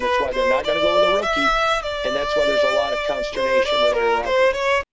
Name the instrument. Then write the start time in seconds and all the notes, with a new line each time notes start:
violin
0.00 B4
0.32 C5
0.64 D5
1.21 E5
1.82 D5
3.35 C5
3.65 D5
3.93 A#4
4.25 C5
4.53 C#5